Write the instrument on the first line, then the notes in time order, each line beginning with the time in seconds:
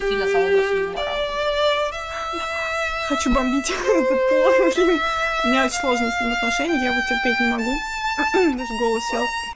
violin
0.00 G4
0.96 D5
1.91 E5
3.82 C5
4.75 E5
5.71 F5
6.68 G5
7.58 A5
8.58 A#5